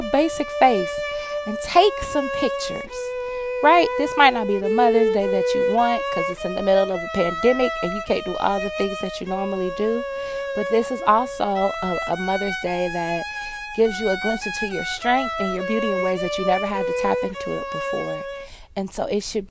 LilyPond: \new Staff \with { instrumentName = "violin" } { \time 4/4 \tempo 4 = 104 d''2. cis''4~ | cis''4 b'2. | a'4 b'4 cis''4 dis''4 | e''2 dis''2 |
cis''1 | e''4 fis''4 gis''2 | fis''4 gis''8 fis''8 e''4 cis''4 | d''4 b'4 cis''2 | }